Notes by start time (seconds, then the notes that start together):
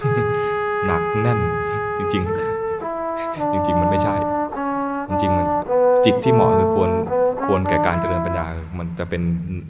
0.00 G#4
2.25 A4
2.80 E4
3.37 D4
4.54 C#4
5.08 D4
5.67 B3
6.21 A3
7.08 B3
7.38 C#4
7.63 D4
7.90 E4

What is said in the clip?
หนักแน่นจริงๆ จริง ๆ มันไม่ใช่จริงๆมันจิตที่เหมาะคือควรควรแก่การเจริญปัญญามันจะเป็น